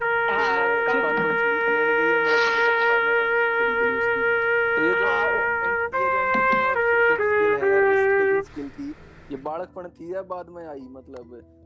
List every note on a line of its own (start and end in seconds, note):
0.00 5.92 A#4
5.92 6.75 C5
6.75 7.17 A#4
7.18 7.61 G#4
7.61 8.46 G4